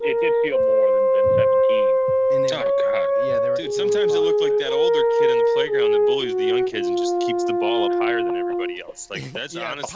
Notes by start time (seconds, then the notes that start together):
0.00 A#4
0.51 C5
2.57 C#5
3.63 G#4
4.65 A#4
5.67 G#4
6.20 F#4
6.72 F4